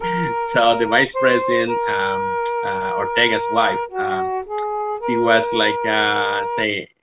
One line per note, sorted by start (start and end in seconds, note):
0.00 1.07 A#4
1.13 1.66 C5
1.66 3.88 A#4
3.88 4.43 F#4
4.45 4.99 G#4
4.99 6.66 A#4